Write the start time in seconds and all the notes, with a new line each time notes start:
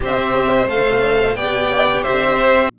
0.00 C4 G4 C5 E5
0.66 A3 A4 F5
1.35 B3 G4 D5 G5
2.02 C4 C5 E5